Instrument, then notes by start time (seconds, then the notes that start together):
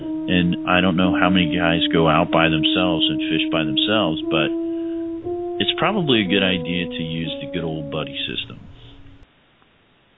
tuba
0.00 D#4
1.00 D4
2.23 D#4
4.21 E4
5.24 F4
6.25 B3
7.22 C#4